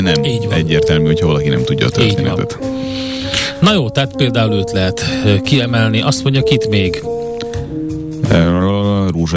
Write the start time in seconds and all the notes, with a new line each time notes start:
0.03 A#3
0.68 A3
1.91 A#3
2.59 C4
3.22 C#4
4.13 C4
4.45 A#3
5.06 C4
6.38 A3
7.03 A#3
7.67 D#3
8.27 F3